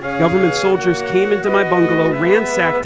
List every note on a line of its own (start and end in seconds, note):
0.00 0.35 C#4
0.00 0.72 G#4
0.00 1.42 C#5
0.00 0.73 F5
0.37 0.72 B3
0.73 1.44 A#3
0.73 2.14 F#4
0.73 1.43 F#5
1.43 1.79 B3
1.43 2.84 B4
1.43 2.12 D#5
1.80 2.13 A3
2.12 2.84 G#3
2.12 2.84 B3
2.12 2.83 E5